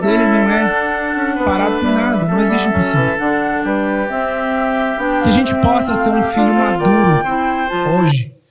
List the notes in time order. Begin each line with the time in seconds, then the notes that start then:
0.00 C#4 E4 A4 E5
0.46 D4 F#5
1.15 C#4
1.35 B3 B4
1.57 A3
1.82 G3 E5
2.27 A3 C#4 A4
2.47 G3 B3
2.71 F#3 C#4
2.93 E3
3.17 D3 D4 F#5
3.63 G3 G4 B4
4.08 C4 E5
4.97 B3 D4 G5
5.20 F5
5.41 C4 E5
5.85 A3 F4 F5
6.12 G4
6.33 D4 F4 A4
6.55 C4
6.78 A#3 D5 G5
7.24 C4 E4 C5
7.68 F3 F4 A5
7.94 E4